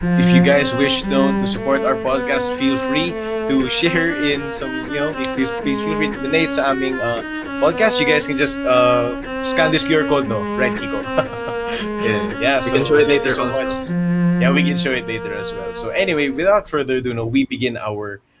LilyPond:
\new Staff \with { instrumentName = "cello" } { \time 4/4 \tempo 4 = 117 f4 c'4 g4 a4 | b4 c'4 a4 ais8 c'8 | d'8 ais8 dis'8 d'8 c'8 ais8 gis4 | cis'4 fis'8 f'8 dis'8 cis'8 b4 |
cis'2 c'4 cis'4 | gis4 cis'8 c'8 ais4 gis4 | cis'8 c'8 ais4 c'4 f4~ | f4 ais2. | }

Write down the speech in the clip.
if you guys wish to to support our podcast, feel free to share in some, you know, if you, please feel free to donate sa aming uh, podcast. You guys can just uh, scan this QR code, no? Right, Kiko? Yeah. yeah, We can show it later so also. Yeah, we can show it later as well. So anyway, without further ado, no, we begin our